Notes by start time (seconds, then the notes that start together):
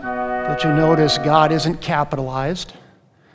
0.00 B2 B3 F#4 D#5
0.84 A#3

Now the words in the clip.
but you'll notice God isn't capitalized.